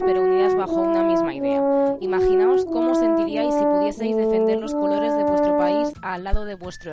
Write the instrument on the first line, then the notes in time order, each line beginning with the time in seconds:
horn
0.00 F#4
0.66 E4
1.32 C#4
2.01 F#4
2.65 E4
3.28 D4
3.97 A3
4.63 D4